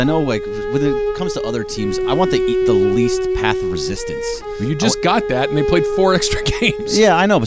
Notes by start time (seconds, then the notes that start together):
0.02 G#4
1.76 F#4
3.96 A#4
4.41 G#4